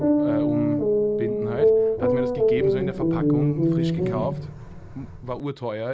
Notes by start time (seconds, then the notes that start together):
0.00 D4
0.79 G#3
1.57 A3
2.01 B3
2.37 A3
2.59 G3
2.78 F#3
2.99 E3
3.19 D3
3.56 E3
3.98 F#3